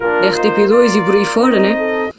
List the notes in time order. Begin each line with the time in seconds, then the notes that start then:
0.00 A#3 D4 F4 A#4
0.34 D#4 C5
0.69 F4 A#4 D5
1.39 C4 D#4 D#5
1.77 A4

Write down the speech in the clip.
da RTP2 e por aí fora, né?